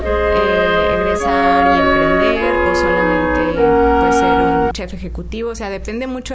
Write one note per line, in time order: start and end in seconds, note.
0.00 1.19 G#3
0.00 1.78 G#4
0.00 1.18 C5
0.00 1.18 D#5
1.18 2.37 C#4
1.18 2.34 C#5
1.18 1.77 F5
1.77 2.37 F#4
1.77 2.36 D#5
2.34 3.55 B3
2.34 2.96 F4
2.34 3.52 G#4
2.34 3.56 C#5
2.96 3.52 D#4
3.52 4.71 A#3
3.52 4.69 C#4
3.52 4.71 A#4
3.52 4.71 F#5